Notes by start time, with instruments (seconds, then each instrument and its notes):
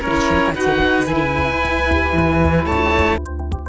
0.00 cello C#4, saxophone E4, violin A#4, oboe C#5
0.54 cello D#4, saxophone F#4, violin B4, oboe F#5
1.05 saxophone E4, cello E4, oboe G#5
2.13 cello E3
2.65 cello A3, violin C#5, oboe A5